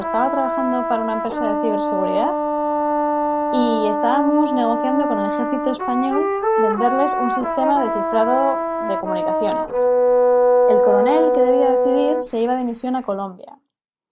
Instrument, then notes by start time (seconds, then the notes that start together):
trombone
0.00 E4
1.31 D4
5.79 F#4
6.11 G4
6.42 A4
6.77 F#4
7.43 E4
7.59 D#4
7.74 E4
9.04 D#4
9.68 B3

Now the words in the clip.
estaba trabajando para una empresa de ciberseguridad y estábamos negociando con el ejército español venderles un sistema de cifrado de comunicaciones. El coronel que debía decidir se iba de misión a Colombia